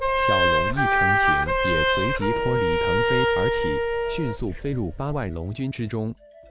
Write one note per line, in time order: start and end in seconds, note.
0.00 0.72 C5
0.76 1.46 G4
1.46 2.19 C5
2.20 4.37 A#4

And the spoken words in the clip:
小龙一成型，也随即脱离腾飞而起，迅速飞入八万龙军之中。